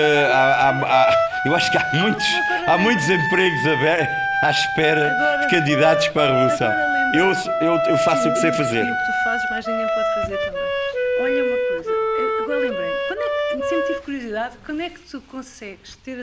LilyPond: \new Staff \with { instrumentName = "clarinet" } { \time 4/4 \tempo 4 = 137 fis''2 e''4 fis''4~ | fis''4 gis''4 a''2~ | a''4 g''2 fis''4~ | fis''4 d''4 e''4 fis''4~ |
fis''4 e''2. | fis''2 e''4. d''8 | cis''4 b'2 a'4~ | a'8 b'8 cis''4 d''4 cis''4 | }